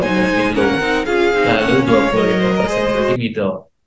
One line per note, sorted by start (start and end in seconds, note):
0.00 0.28 F#3
0.00 0.53 D#4
0.00 0.53 C5
0.00 0.54 G#5
0.30 0.54 G#3
0.53 0.80 A#3
0.53 0.79 C#4
0.53 1.06 A#4
0.53 1.05 F#5
0.80 1.06 C4
0.80 1.06 D#4
1.05 1.33 C#4
1.05 1.33 F4
1.05 1.59 G#4
1.05 1.58 F5
1.33 1.59 C4
1.33 1.60 D#4
1.58 1.87 A#3
1.58 2.12 C#4
1.58 2.39 C#5
1.58 1.84 F#5
1.86 2.12 G#3
1.86 2.13 F5
2.12 2.65 F#3
2.12 2.64 A#4
2.12 3.16 D#5
2.39 2.52 C5
2.56 2.69 A#4
2.65 3.16 G#3
2.65 2.91 G#4
2.65 3.16 C5
2.94 3.16 F#4